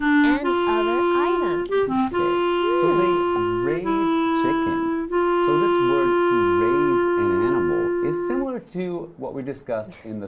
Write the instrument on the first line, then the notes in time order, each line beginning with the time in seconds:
clarinet
0.00 D4
0.42 F4
1.68 G4
1.87 C4
2.11 F4
3.82 E4
5.08 F4